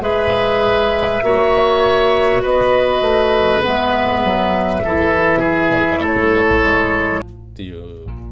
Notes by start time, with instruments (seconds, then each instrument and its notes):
0.00 bassoon G#3, clarinet G#4, oboe B4, flute E5
1.22 bassoon A#3, clarinet F#4, oboe C#5
2.42 bassoon B3, oboe B4, flute D#5
3.01 bassoon A3
3.60 clarinet B3
3.67 bassoon G#3, flute E5
4.24 bassoon F#3
4.83 bassoon E3, clarinet E4, oboe A4
5.39 oboe G#4
5.99 bassoon A3, oboe A4, flute C#5
6.62 bassoon G#3